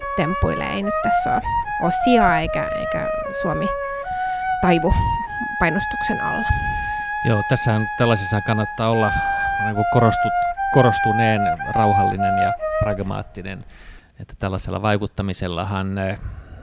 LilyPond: \new Staff \with { instrumentName = "flute" } { \time 4/4 \tempo 4 = 148 cis''2 dis''8 f''8 fis''8 ais''8 | gis''8 fis''8 f''4 dis''2 | cis''2 fis''2 | ais''4 gis''2.~ |
gis''1~ | gis''2 g''2 | f''2 g''2 | f''8 g''16 gis''16 g''4 f''4 dis''4 | }